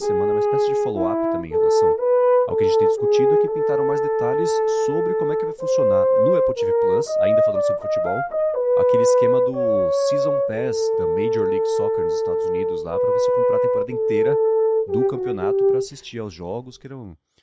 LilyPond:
\new Staff \with { instrumentName = "horn" } { \time 4/4 \tempo 4 = 121 gis'2 e'4 a'4 | b'4 a'4 gis'4 a'4~ | a'2.~ a'16 c''8.~ | c''4~ c''16 ais'4 dis''4 d''8 dis''16~ |
dis''16 f''8 dis''8 b'2 cis''8.~ | cis''4~ cis''16 a'2~ a'8.~ | a'2 b'2 | a'2 g'8 fis'8 g'4 | }